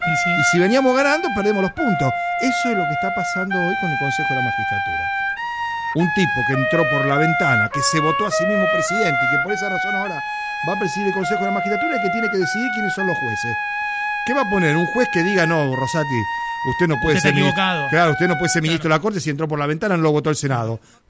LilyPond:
\new Staff \with { instrumentName = "trumpet" } { \time 4/4 \tempo 4 = 103 f''4 g''2 f''4~ | f''2 g''2~ | g''4~ g''16 ais''4 gis''4 dis''8.~ | dis''16 f''4 cis''4 dis''4 f''8.~ |
f''16 fis''4 gis''2 f''8.~ | f''4~ f''16 fis''4 gis''4.~ gis''16~ | gis''2. ais''4~ | ais''4 gis''2 fis''4 | }